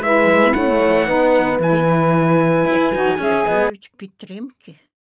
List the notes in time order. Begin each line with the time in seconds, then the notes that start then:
0.00 G#3 E4 B4 E5
0.53 A3 C#5 F#5
1.06 B3 D#4 B4
1.59 E3 E4 G#5
2.65 E4
2.94 D#4 F#4
3.18 C#4 G#4 E5
3.46 B3 D#5